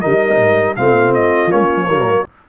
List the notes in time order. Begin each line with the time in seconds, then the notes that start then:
0.00 G3 D#4 A#4 D#5
0.76 A3 C4 F4 F5
1.14 D#5
1.49 A#3 C#4 C#5
1.87 F#3 A#3 A#4